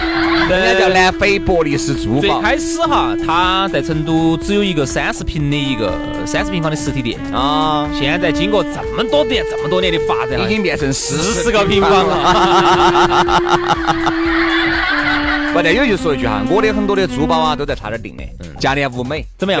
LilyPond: \new Staff \with { instrumentName = "viola" } { \time 4/4 \tempo 4 = 109 e'4 fis'4 e'2~ | e'1~ | e'2 d'2~ | d'4 cis'4 d'2 |
a'1 | ais'4 g'4 f'2~ | f'4 e'2 d'4~ | d'4 c'2 b4 | }